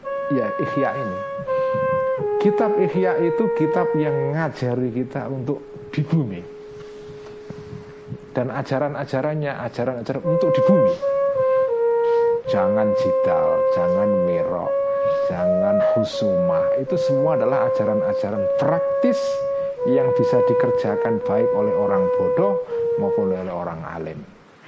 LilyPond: \new Staff \with { instrumentName = "horn" } { \time 4/4 \tempo 4 = 82 cis''2 c''4 gis'4 | ais'2 gis'2~ | gis'1~ | gis'2 c''4 cis''8 c''8 |
ais'4 c''2. | cis''4 dis''4 cis''4 c''4~ | c''4 cis''2 b'4~ | b'8 ais'8 b'2 ais'4 | }